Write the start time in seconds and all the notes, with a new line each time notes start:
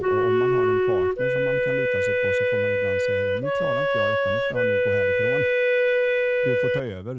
0.00 F#4
1.15 B4
3.42 C#5
4.54 B4